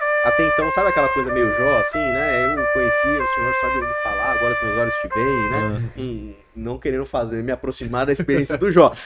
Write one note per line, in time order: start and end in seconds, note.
0.00 0.61 D5
0.61 1.25 C5
1.27 1.91 D5
1.92 2.56 E5
2.56 3.19 D5
3.19 3.81 C5
3.81 5.09 D5
5.10 5.74 C5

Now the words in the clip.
Até então, sabe aquela coisa meio Jó, assim, né? Eu conhecia o Senhor só de ouvir falar, agora os meus olhos te veem, né? Ah. Hum, não querendo fazer, me aproximar da experiência do Jó.